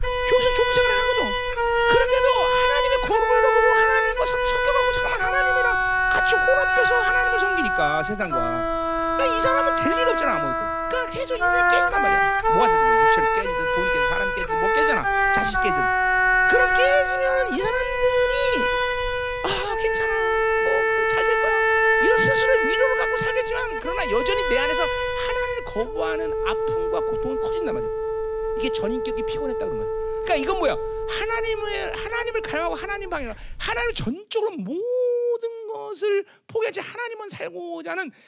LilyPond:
\new Staff \with { instrumentName = "oboe" } { \time 4/4 \tempo 4 = 58 b'4. ais'8 b'4 a'4 | b'4 fis'2. | e'2. f'8 g'8 | a'4 b'4 a'8 g'8 fis'4~ |
fis'4 b'2 a'4~ | a'2. b'4~ | b'4 a'2.~ | a'1 | }